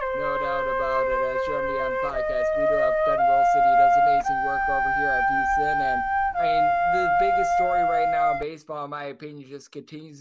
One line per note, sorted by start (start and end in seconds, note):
0.00 2.11 C5
2.11 3.17 D#5
3.17 4.22 F5
4.22 6.33 G5
6.33 8.43 F5